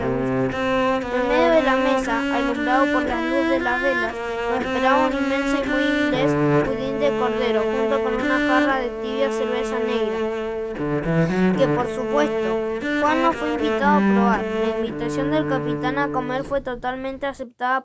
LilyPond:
\new Staff \with { instrumentName = "cello" } { \time 4/4 \tempo 4 = 117 c4 c'4 b4 c'4 | cis'4 d'4 e'4 f'4 | ais4 c'4 cis'4 d'4 | d4 a2. |
d'4 a2.~ | a4 d8 e8 fis8 d8 a4~ | a4 d'8 c'8 ais8 a8 g4 | a4 d2. | }